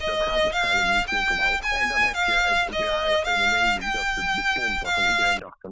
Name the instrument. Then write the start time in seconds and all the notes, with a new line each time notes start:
violin
0.00 D#5
0.52 F5
1.07 G5
1.62 G#5
2.14 F5
2.72 D#5
3.24 F5
3.81 G5
4.85 F5